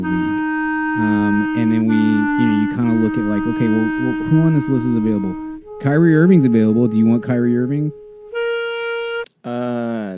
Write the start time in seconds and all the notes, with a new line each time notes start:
0.00 D#4
1.85 D4
2.82 D#4
5.58 G#4
8.32 A#4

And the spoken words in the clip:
league. Um, and then we, you know, you kind of look at like, okay, well, well, who on this list is available? Kyrie Irving's available. Do you want Kyrie Irving? Uh,